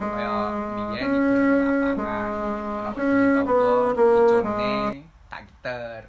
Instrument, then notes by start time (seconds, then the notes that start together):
bassoon
0.00 G#3
0.99 C#4
1.96 G#3
2.96 C#4
3.45 B3
3.96 A#3
4.43 G#3